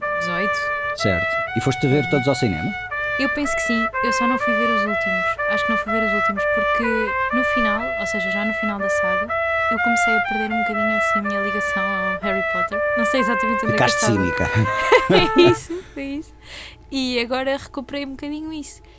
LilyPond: \new Staff \with { instrumentName = "trumpet" } { \time 4/4 \tempo 4 = 123 d''2 e''4 fis''4~ | fis''2 d''4 e''4 | c''4 d''4 e''4 d''4 | e''4 d''4 b'8 c''8 d''4 |
e''2 d''4 e''4 | f''4 g''8 f''8 e''4 d''4~ | d''4 e''4 d''4 c''4 | d''4 b'4 c''4 a'4 | }